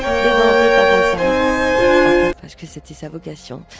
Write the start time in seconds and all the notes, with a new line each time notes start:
0.00 A#3 A#4 C#5 G5
1.17 C4 D#4 C5 G#5
1.78 D4 F4